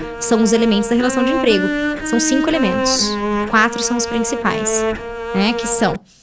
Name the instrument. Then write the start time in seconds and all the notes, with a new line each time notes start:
cello
0.00 A#3
1.01 C4
1.47 D4
1.99 D#4
2.51 C4
2.99 G#3
3.48 A#3
4.46 A3
4.96 A#3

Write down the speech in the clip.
São os elementos da relação de emprego. São cinco elementos. Quatro são os principais, né? Que são